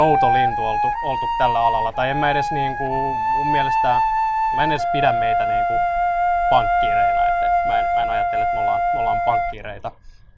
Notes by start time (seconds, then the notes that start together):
0.00 G5
0.47 G#5
0.94 A#5
1.93 G#5
2.88 A5
4.77 F5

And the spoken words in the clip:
outo lintu oltu, oltu tällä alalla. Tai en mä edes niin kuin, mun mielestä, mä en edes pidä meitä niin kuin pankkiireina. Et, et mä, en, mä en ajattele, että me ollaan, me ollaan pankkiireita.